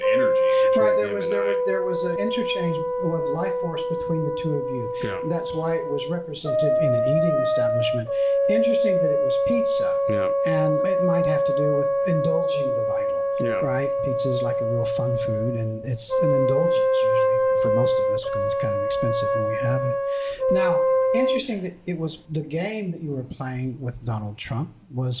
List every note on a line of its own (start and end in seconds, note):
0.00 1.07 C5
1.07 6.42 B4
6.44 8.05 D#5
8.06 16.09 C#5
16.09 18.22 C5
18.22 20.37 C#5
20.39 21.46 C5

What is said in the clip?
energy. Right, there was there I. was there was an interchange of life force between the two of you. Yeah. That's why it was represented in an eating establishment. Interesting that it was pizza. Yeah. And it might have to do with indulging the vital. Yeah. Right? Pizza is like a real fun food and it's an indulgence usually for most of us because it's kind of expensive when we have it. Now, interesting that it was the game that you were playing with Donald Trump was